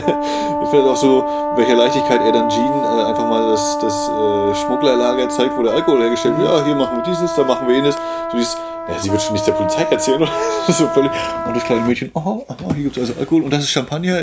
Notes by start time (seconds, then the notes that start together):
0.00 D4
5.68 E4
9.07 D#4
10.21 E4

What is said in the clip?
ich finde auch so, welcher Leichtigkeit er dann Jean äh, einfach mal das, das äh, Schmugglerlager zeigt, wo der Alkohol hergestellt wird. Mhm. Ja, hier machen wir dieses, da machen wir jenes. So dieses, ja, sie wird schon nicht der Polizei erzählen oder so völlig. Und das kleine Mädchen, oh, oh hier gibt's also Alkohol und das ist Champagner.